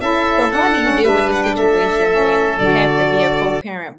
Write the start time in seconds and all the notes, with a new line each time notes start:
0.00 C#4 E4 A4 E5
0.52 D4 F#5
0.81 C#4
1.03 G3 D4 B4 E5
1.31 F#5
1.42 G5
1.55 A3 A4 E5
2.10 C#4
2.58 D3 F#4 D5